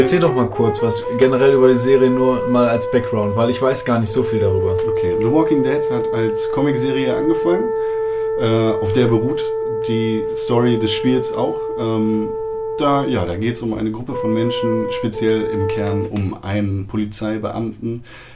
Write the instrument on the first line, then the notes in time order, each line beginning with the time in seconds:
horn
0.00 F#4
0.53 G#4
0.77 A#4
1.02 B4
4.05 A4
14.10 B4
15.13 A4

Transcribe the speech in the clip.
erzähl doch mal kurz was generell über die Serie nur mal als Background, weil ich weiß gar nicht so viel darüber. Okay, The Walking Dead hat als Comicserie angefangen. Äh, auf der beruht die Story des Spiels auch. Ähm, da ja, da geht es um eine Gruppe von Menschen, speziell im Kern um einen Polizeibeamten,